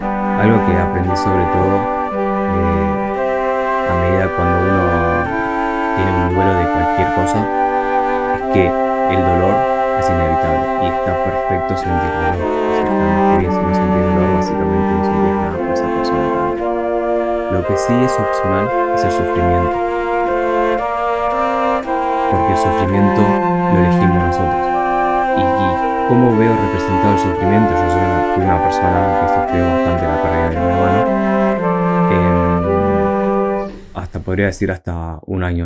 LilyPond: <<
  \new Staff \with { instrumentName = "flute" } { \time 4/4 \tempo 4 = 57 g'4 d''2 e''4 | g''2 f''4 g''4 | e''2.~ e''16 g''8 c''16~ | c''8. d''4 ais'4 c''4 d''16~ |
d''8. dis''4 f''2~ f''16~ | f''8. g''4 a''4 g''4~ g''16~ | g''4 a''4 f''4 g''8 f''8 | e''4 f''8 e''8 d''2 | }
  \new Staff \with { instrumentName = "flute" } { \time 4/4 d'4 g'4 b'4 c''4 | d''4 a'2 g'4~ | g'2.~ g'8. fis'16~ | fis'16 g'8 a'4 g'4 f'4~ f'16~ |
f'8. c''2 ais'8 c''8 d''16~ | d''8. c''2~ c''8. d''8 | c''8 ais'8 a'2 g'4~ | g'4 c''2 b'4 | }
  \new Staff \with { instrumentName = "saxophone" } { \time 4/4 b4 d'4 g'2~ | g'8 f'8 e'4 d'2 | c'2.~ c'16 d'8 dis'16~ | dis'8. d'2 c'4 ais16~ |
ais8. g'4 f'2 ais'16~ | ais'8. e'4 f'2~ f'16 | e'2 f'4 d'4 | c'8 d'8 c'4 a'4 g'4 | }
  \new Staff \with { instrumentName = "cello" } { \time 4/4 g4 b4 g4 c'4 | b4 cis'4 d'4 b4 | c'2.~ c'16 ais8 a16~ | a16 g8 fis4 g4 a4 ais16~ |
ais4.~ ais16 a4 ais8 a8 ais16~ | ais16 c'8 ais8 a8 g8 f8. c'4~ | c'4 cis'4 d'4 b4 | c'8 b8 a8 g8 f4 g4 | }
>>